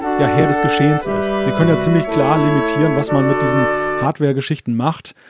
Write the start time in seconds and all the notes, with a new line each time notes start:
0.00 D4 F#4 A4 F#5
0.54 A4
1.00 G3 G4 B4 E5
1.55 F#4
2.03 A3 E4 C#5
3.06 D3 F#4 A4 D5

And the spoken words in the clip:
ja Herr des Geschehens ist. Sie können mhm. ja ziemlich klar limitieren, was man mit diesen Hardware-Geschichten macht.